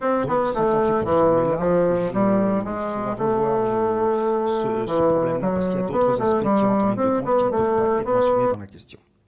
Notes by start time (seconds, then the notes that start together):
0.00 C4
0.27 B3
0.54 A3
1.04 E3
1.59 F3
2.13 G3
2.63 G#3
3.18 A3
4.86 E3
5.41 F#3
5.91 B3
6.18 A3
6.43 G3
6.96 C4
7.24 B3
7.50 A3
8.04 B3